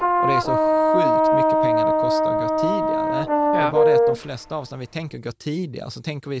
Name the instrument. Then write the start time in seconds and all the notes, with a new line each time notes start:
trombone
0.00 F4
0.45 D#4
3.27 D4
3.71 A#3